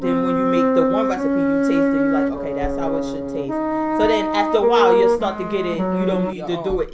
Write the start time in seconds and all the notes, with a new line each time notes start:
0.00 C4
1.15 C#4
2.33 C#3
3.47 D#4
4.60 A#3
5.19 G#3
5.76 F#3